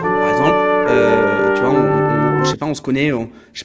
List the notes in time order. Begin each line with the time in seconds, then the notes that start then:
0.00 F#3 D4 A4 D5
0.85 G3 A#4
1.28 G4
1.67 D3
1.74 A4
2.13 F#4
2.37 C4